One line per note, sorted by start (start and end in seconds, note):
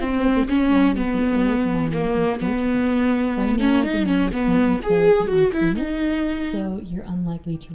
0.00 0.48 C4
0.48 0.95 C#4
0.95 1.91 B3
1.92 2.40 A#3
2.40 3.59 B3
3.59 3.83 C#4
3.83 4.05 D#4
4.05 4.29 C#4
4.32 4.80 B3
4.82 5.27 G#4
5.27 5.51 F#4
5.52 5.75 E4
5.75 6.71 D#4